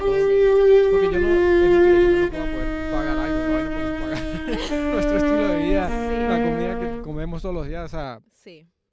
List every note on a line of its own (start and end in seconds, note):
0.00 1.13 G4
1.13 2.30 F4
2.31 4.66 D#4
4.68 5.86 D4
5.86 7.04 A#3